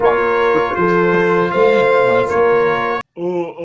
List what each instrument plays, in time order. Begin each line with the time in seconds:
0.00 tuba A#3, trombone F4, horn A#4, trumpet C#5
0.75 tuba F3, horn A4, trumpet C5
1.51 tuba A3, horn C5, trumpet F5
2.26 tuba A#3, horn A#4, trumpet C#5